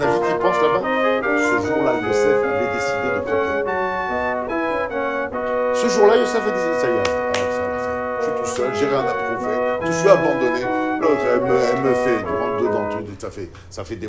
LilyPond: <<
  \new Staff \with { instrumentName = "trumpet" } { \time 4/4 \tempo 4 = 147 ais'8 c''8 d''4 dis''4 f''4 | fis''2 f''2 | fis''4 a''4.~ a''16 fis'16 gis''4 | fis''4 dis''2.~ |
dis''1~ | dis''4 e''4 fis''4 dis''4 | gis''2 fis''4 e''4 | fis''8 e''8 dis''4 cis''4 b'4 | }
  \new Staff \with { instrumentName = "horn" } { \time 4/4 f'4 ais'4 c''4 ais'4~ | ais'4 c''4 cis''2~ | cis''2 dis''4 b'4 | cis''4 b'2.~ |
b'1~ | b'2 cis''4 b'4~ | b'2. cis''4~ | cis''4 b'4 gis'2 | }
  \new Staff \with { instrumentName = "trombone" } { \time 4/4 d'8 dis'8 f'4 dis'8 gis'8 g'8 f'8 | dis'4 gis'2. | cis'4 fis'2 e'4 | cis'4 fis'2.~ |
fis'1~ | fis'4 gis'4 fis'2 | e'2 fis'4 gis'4 | fis'2 e'4 dis'4 | }
  \new Staff \with { instrumentName = "tuba" } { \time 4/4 ais2 c'4 d'4 | dis'4 gis4 cis'4. b8 | a8 gis8 fis4 b4 e'8 cis'8 | ais4 b2.~ |
b1 | ais4 gis4 ais4 b4 | e4 e'4 dis'4 cis'8 b16 cis'16 | ais4 b4 cis'4 gis4 | }
>>